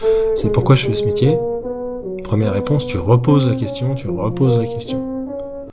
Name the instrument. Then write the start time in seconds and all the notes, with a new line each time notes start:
tuba
0.01 A3
0.43 G#3
0.60 F#3
0.83 G#3
1.24 A#3
1.63 B3
2.03 F#3
2.41 B3
3.26 C4
3.62 C#4
4.07 F3
4.44 A#3
4.88 C4
5.26 C#4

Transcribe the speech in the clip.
c'est pourquoi je fais ce métier. Première réponse, tu reposes la question, tu reposes la question.